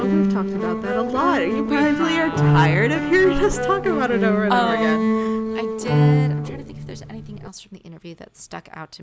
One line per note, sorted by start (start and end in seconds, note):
0.00 0.59 G3
0.59 0.84 A3
0.84 1.14 B3
1.17 1.46 C#4
1.46 1.74 A3
1.74 2.33 D4
2.35 2.93 D3
2.93 3.21 D4
3.21 3.50 C#4
3.54 3.83 B3
3.83 4.09 A3
4.09 4.68 G3
4.69 5.87 A3
5.87 6.46 D3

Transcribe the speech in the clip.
But we've talked about that a lot, and you probably are tired of hearing us talk about it over and over again. Um, I did. I'm trying to think if there's anything else from the interview that stuck out to